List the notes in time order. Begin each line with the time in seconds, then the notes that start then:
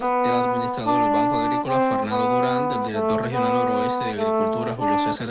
0.00 B3
0.84 D4
1.65 C4
2.07 B3
2.91 A3
3.31 B3
4.14 A3
4.77 D4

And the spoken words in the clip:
del administrador del Banco Agrícola Fernando Durán, del director regional noroeste de Agricultura Julio César